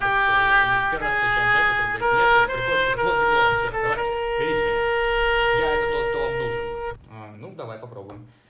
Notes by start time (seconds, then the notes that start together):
0.00 G4
1.00 G#4
2.00 A#4
2.47 C5
2.96 A#4
3.72 A4
3.96 A#4